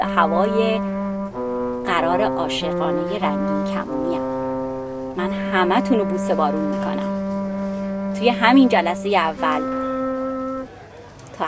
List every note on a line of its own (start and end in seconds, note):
0.01 1.30 G3
1.32 1.96 B2
1.96 2.59 C3
2.59 3.19 F3
3.19 3.83 G3
3.86 5.15 C3
5.16 9.35 G3
9.35 10.65 C4